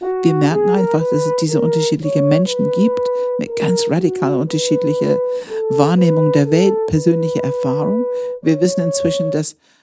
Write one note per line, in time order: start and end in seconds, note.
0.01 0.50 F#4
0.50 0.75 G#4
0.75 0.97 A#4
0.97 1.46 B4
1.47 1.97 A#4
2.01 2.45 C#5
2.45 3.45 B4
3.46 3.95 A#4
3.96 4.46 F#4
4.47 5.46 B4
5.47 5.95 A4
5.95 6.43 B4
6.43 6.93 A4
6.93 8.42 B4
8.43 9.42 C#5